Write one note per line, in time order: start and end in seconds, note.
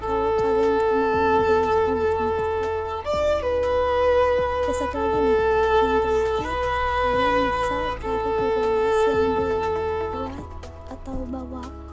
0.00 3.04 A4
3.04 3.42 D5
3.42 4.93 B4
4.93 6.44 A4
6.44 7.96 B4
8.02 10.29 A4